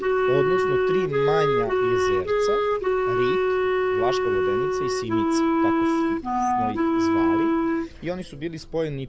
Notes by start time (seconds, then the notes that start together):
0.00 F#4
1.09 G#4
1.66 F#4
2.24 G#4
2.81 F#4
5.07 E4
6.21 B3
6.74 E4